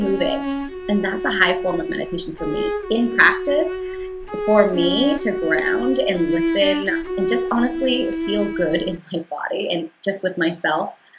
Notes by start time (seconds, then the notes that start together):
0.00 C#4
0.69 F#4
2.38 G#4
2.83 F#4
4.27 G#4
4.73 C#4
5.18 F#4
6.15 E4
6.60 D4
6.87 E4
7.04 F#4
7.57 E4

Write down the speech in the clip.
moving. And that's a high form of meditation for me. In practice, for me to ground and listen and just honestly feel good in my body and just with myself